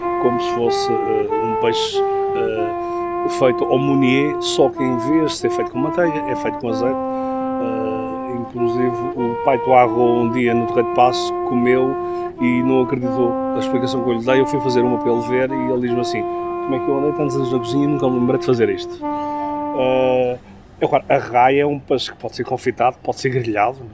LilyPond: \new Staff \with { instrumentName = "saxophone" } { \time 4/4 \tempo 4 = 95 f'4 g'4 a'4 g'4 | f'2.~ f'8 e'8~ | e'8 f'8 e'8 d'4 c'4.~ | c'4. f'4 ais'4 e'8~ |
e'8 f'2. e'8~ | e'8 c'2 d'4.~ | d'8 dis'8 f'2.~ | f'2 d'2 | }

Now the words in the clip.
como se fosse uh, um peixe uh, feito ao mounier, só que em vez de ser feito com manteiga, é feito com azeite. Uh, inclusive o pai do Arro um dia no Terreiro de Passo comeu e não acreditou a explicação que eu lhe dei. Eu fui fazer uma para ele ver e ele diz-me assim: Como é que eu andei tantos anos na cozinha e nunca me lembrei de fazer isto? Uh, agora, a raia é um peixe que pode ser confitado, pode ser grelhado.